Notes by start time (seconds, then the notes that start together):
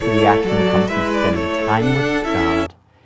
0.00 A3 E4 A4 C#5
0.44 F#3 F#4 D5
0.87 G#3 E4 B4 E5
1.13 D5
1.33 A3 A4 C#5
1.78 D4 F#5
2.23 C#4 E4 E5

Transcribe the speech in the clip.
the reaction that comes from spending time with God,